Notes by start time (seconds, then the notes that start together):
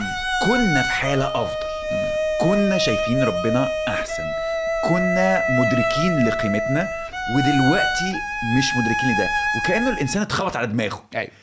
0.00 F#5
1.02 D#5
4.08 E5
7.11 F#5
8.13 G#5